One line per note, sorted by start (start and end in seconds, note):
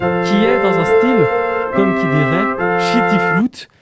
0.00 0.42 F3
0.00 1.73 A4
0.00 3.40 C5
0.00 1.69 F5
0.42 0.85 G3
0.87 1.29 A3
1.29 1.72 A#3
1.71 2.58 C4
1.71 2.57 G4
1.71 2.57 E5
2.57 3.41 F3
2.57 3.41 A4
2.57 3.41 F5